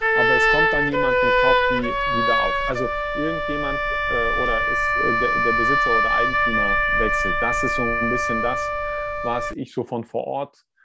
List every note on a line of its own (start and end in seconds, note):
0.00 0.91 A4
0.92 1.82 B4
1.82 2.73 C#5
2.74 9.53 D5